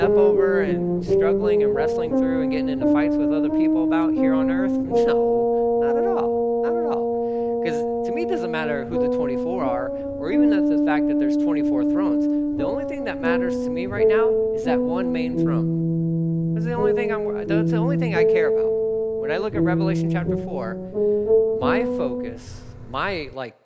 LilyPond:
\new Staff \with { instrumentName = "tuba" } { \time 4/4 \tempo 4 = 86 gis8 g8 f8 g8 gis8 ais8 c'4 | d'4 dis'4 c'4 ais4~ | ais1~ | ais8. b4 cis'4 d'4~ d'16~ |
d'2 cis'4 b4 | a4 b4 e2 | gis4 e4 a2 | e4 fis4 gis8 a8 b4 | }